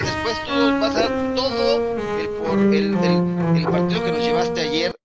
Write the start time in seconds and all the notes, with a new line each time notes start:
0.02 D#4
0.47 C#4
1.00 C4
1.49 A#3
1.97 G#3
2.48 G3
2.93 F3
3.41 E3
3.70 F3
3.95 A#3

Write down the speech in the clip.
Después tú vas a dar todo el, por, el, el, el partido que nos llevaste ayer